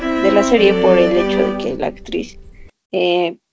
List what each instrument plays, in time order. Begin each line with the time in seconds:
0.00 viola C4, cello C4, violin E4 E5
0.56 cello F#3, violin A4 D5
1.12 cello G3, viola B3, violin G4